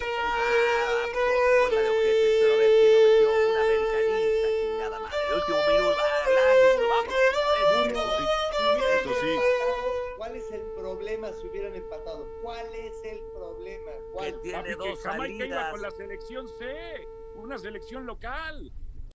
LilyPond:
\new Staff \with { instrumentName = "violin" } { \time 4/4 \tempo 4 = 106 ais'2 b'4 a'4~ | a'1~ | a'4 d''2 c''4 | ais'8 c''8 d''4 dis''4 d''8 c''8 |
b'2 a'2~ | a'1~ | a'1~ | a'1 | }